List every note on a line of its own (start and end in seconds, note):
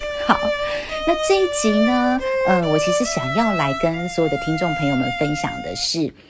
0.00 0.86 D5
0.88 1.31 D#5
1.31 2.18 D5
2.19 2.62 C5
2.62 3.04 D5
3.04 3.91 E5
3.93 5.87 F5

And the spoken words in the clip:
好，那这一集呢，呃，我其实想要来跟所有的听众朋友们分享的是，